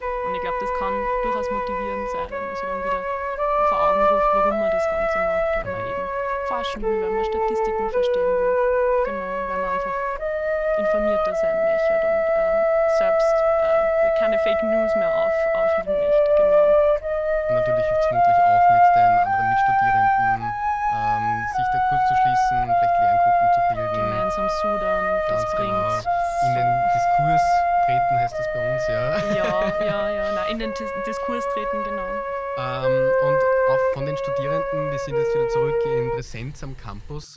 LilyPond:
\new Staff \with { instrumentName = "flute" } { \time 4/4 \tempo 4 = 53 b'2 cis''4 d''4 | e''4 cis''4 a'4 b'4 | cis''4 dis''4 e''2~ | e''2 d''4 dis''4 |
f''4 g''4 gis''4 fis''4 | f''4 dis''2 f''4~ | f''4 dis''2 cis''4~ | cis''4 c''4 cis''4 ais'4 | }